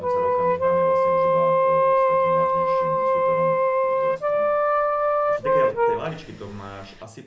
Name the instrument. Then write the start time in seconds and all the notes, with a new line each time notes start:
saxophone
0.00 B4
0.58 C5
4.19 D5
5.42 C5
5.73 A#4